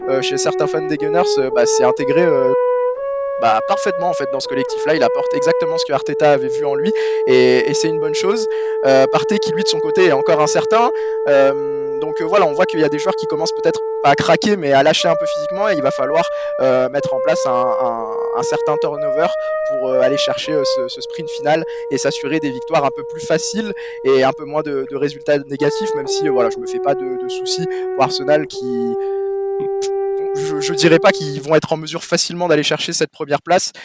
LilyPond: \new Staff \with { instrumentName = "horn" } { \time 4/4 \tempo 4 = 61 fis'4 gis'8 a'8 b'4 cis''4~ | cis''8 b'16 a'16 b'4 a'2~ | a'1~ | a'2.~ a'16 d''8.~ |
d''4~ d''16 c''4 ais'4 dis''8.~ | dis''16 d''8 c''8 ais'2~ ais'8.~ | ais'2 a'8 g'8 fis'4~ | fis'4 g'2. | }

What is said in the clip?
chez certains fans des Gunners, bah, s'est intégré bah, parfaitement en fait dans ce collectif-là. Il apporte exactement ce que Arteta avait vu en lui et, c'est une bonne chose. Euh, Partey qui lui de son côté est encore incertain. Euh, donc euh, voilà, on voit qu'il y a des joueurs qui commencent peut-être à craquer mais à lâcher un peu physiquement et il va falloir euh, mettre en place un, certain turnover pour aller chercher ce, sprint final et s'assurer des victoires un peu plus faciles et un peu moins de, de résultats négatifs. Même si voilà, je me fais pas de, de soucis pour Arsenal qui je, ne dirais pas qu'ils vont être en mesure facilement d'aller chercher cette première place,